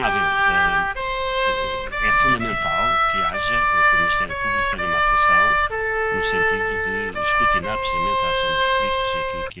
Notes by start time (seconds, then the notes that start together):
0.01 G4
0.95 C5
1.90 D5
2.38 E5
3.32 D5
4.28 C#5
4.77 D5
5.70 A4
7.14 D5
7.62 C5